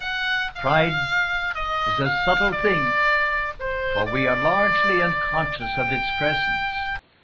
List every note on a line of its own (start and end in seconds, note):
0.00 0.51 F#5
0.55 1.54 F5
1.54 2.04 D#5
2.04 2.51 F5
2.51 3.53 D5
3.59 4.05 C5
4.05 5.58 D5
5.60 6.99 G5